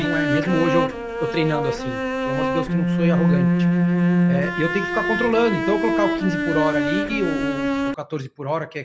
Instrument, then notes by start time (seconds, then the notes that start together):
cello
0.00 D4
0.46 C4
0.89 A#3
1.78 C4
2.67 F3
4.42 F4
5.33 E4
6.19 D4
7.08 C#4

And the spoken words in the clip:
não é. Mesmo hoje eu, eu treinando assim. Pelo amor de Deus, que não sou arrogante. É, eu tenho que ficar controlando. Então, eu colocar o 15 por hora ali, o, o 14 por hora, que é